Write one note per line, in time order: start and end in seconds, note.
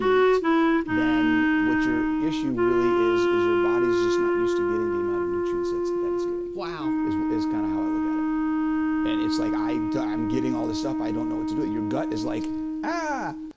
0.00 0.41 F#4
0.41 0.83 E4
0.85 2.54 D#4
2.54 6.76 F4
6.76 13.51 D#4